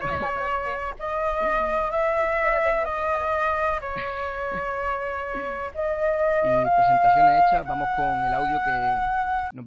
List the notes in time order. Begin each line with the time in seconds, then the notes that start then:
0.00 C#5
0.99 D#5
1.90 E5
2.84 D#5
3.81 C#5
5.74 D#5
6.64 F5
7.65 F#5